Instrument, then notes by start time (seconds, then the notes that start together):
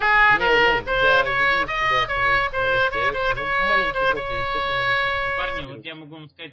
oboe
0.00 G#4
0.39 A#4
0.86 C5
1.24 C#5
1.67 D#5
2.08 C#5
2.52 C5
2.91 C#5
3.13 C5
3.36 C#5
3.94 C5
4.15 C#5